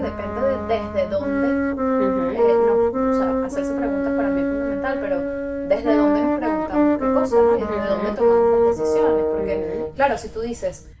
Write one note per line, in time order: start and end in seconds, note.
0.00 1.17 G#3
1.19 1.75 C#4
1.75 2.34 C4
2.36 2.92 A#3
2.92 3.50 C4
3.50 5.83 C#4
5.83 6.40 D4
6.40 6.69 D#4
6.72 6.98 D4
6.98 7.28 C4
7.30 7.58 A#3
7.58 8.16 G#3
8.18 8.75 A#3
8.75 9.91 D#3